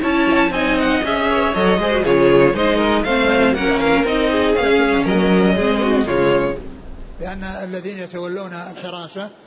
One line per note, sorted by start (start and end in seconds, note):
0.00 0.50 C#4
0.00 0.51 E4
0.00 0.50 C#5
0.00 0.52 A5
0.50 1.00 C4
0.50 1.03 D#4
0.50 1.28 D#5
0.50 0.77 G#5
0.79 1.04 F#5
1.03 1.54 C#4
1.03 1.53 G#4
1.03 1.54 E5
1.30 1.80 C#5
1.54 1.77 F#3
1.54 1.79 A4
1.54 2.04 D#5
1.77 2.03 G#3
1.77 1.91 G#4
1.77 2.03 C5
1.91 2.04 F#4
2.03 2.53 C#3
2.03 2.54 F4
2.03 2.53 G#4
2.03 2.55 C#5
2.53 3.04 G#3
2.53 3.05 D#4
2.53 2.76 C5
2.53 3.03 D#5
2.76 3.02 A#4
3.03 3.54 A3
3.03 3.56 C4
3.03 3.54 C5
3.03 3.54 F5
3.54 4.04 A#3
3.54 4.05 C#4
3.54 4.30 A#4
3.54 3.79 F#5
3.79 4.04 F5
4.04 4.54 C4
4.04 4.56 D#4
4.04 4.55 D#5
4.31 5.04 G#4
4.55 5.57 C#4
4.55 5.05 C#4
4.55 5.05 F5
5.04 5.56 F#3
5.04 5.54 A#4
5.04 6.07 D#5
5.55 6.04 G#3
5.55 6.07 C4
5.55 5.80 G#4
5.82 6.06 F#4
6.04 6.55 C#3
6.04 6.57 G#3
6.04 6.57 F4
6.04 6.57 C#5